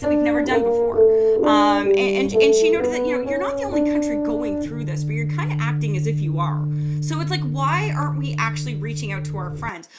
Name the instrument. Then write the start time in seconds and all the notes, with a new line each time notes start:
tuba
0.02 D4
0.50 A#3
0.94 A3
1.42 D4
1.84 G3
2.33 A3
2.79 B3
3.24 C#4
3.71 D4
4.63 D3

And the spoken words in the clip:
that we've never done before. Um, and, and, and she noted that, you know, you're not the only country going through this, but you're kind of acting as if you are. So it's like, why aren't we actually reaching out to our friends?